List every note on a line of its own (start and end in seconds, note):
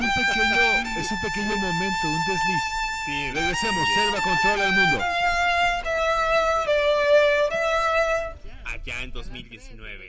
0.00 0.83 G5
0.84 3.34 A5
3.34 3.52 G5
3.52 4.15 A#5
4.16 4.56 A5
4.56 4.98 G5
4.98 5.82 F5
5.84 6.66 E5
6.66 7.50 D5
7.50 8.33 E5